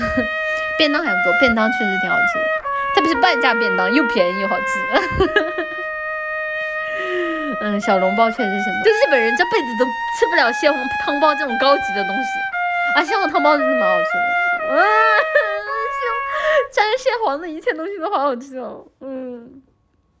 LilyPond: \new Staff \with { instrumentName = "trumpet" } { \time 4/4 \tempo 4 = 115 dis''2 f''4 fis''4 | f''8 dis''8 cis''4 ais'2 | c''2 dis''2~ | dis''2. f''4 |
fis''4 gis''4 ais''2 | gis''2 g''2 | f''4 g''8 f''8 dis''4 f''4 | dis''2 cis''2 | }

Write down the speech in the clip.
便当还不错，便当确实挺好吃的，特别是半价便当，又便宜又好吃。嗯，小笼包确实是，就日本人这辈子都吃不了蟹黄汤包这种高级的东西。啊，蟹黄汤包真的蛮好吃的，啊，蟹沾蟹黄的一切东西都好好吃哦，嗯，